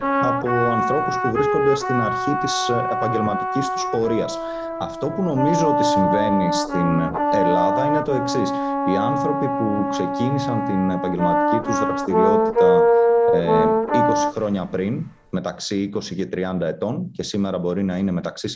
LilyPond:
\new Staff \with { instrumentName = "trombone" } { \time 4/4 \tempo 4 = 134 cis'4 fis'2 gis'4 | fis'1~ | fis'4 e'2. | d'2. cis'4 |
d'2 cis'2~ | cis'1~ | cis'4 d'4 cis'4 a4 | ais2 a4 d'4 | }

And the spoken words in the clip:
από ανθρώπους που βρίσκονται στην αρχή της επαγγελματικής τους πορείας. Αυτό που νομίζω ότι συμβαίνει στην Ελλάδα είναι το εξής. Οι άνθρωποι που ξεκίνησαν την επαγγελματική τους δραστηριότητα 20 ε, χρόνια πριν, μεταξύ 20 και 30 ετών και σήμερα μπορεί να είναι μεταξύ